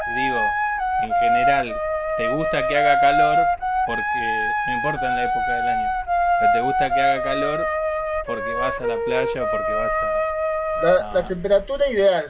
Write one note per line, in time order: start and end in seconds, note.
0.00 0.78 G#5
0.78 1.06 F#5
1.08 1.63 F5
1.66 2.73 D#5
2.73 3.56 F5
3.59 3.86 F#5
3.86 4.94 G#5
4.94 6.05 F#5
6.06 6.60 F5
6.60 6.87 F#5
6.89 7.14 F5
7.14 8.24 D#5
8.25 8.80 C#5
8.81 9.37 A#4
9.37 11.02 D#5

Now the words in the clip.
digo, en general, ¿te gusta que haga calor? Porque no importa en la época del año, pero te gusta que haga calor porque vas a la playa o porque vas a... La, la temperatura ideal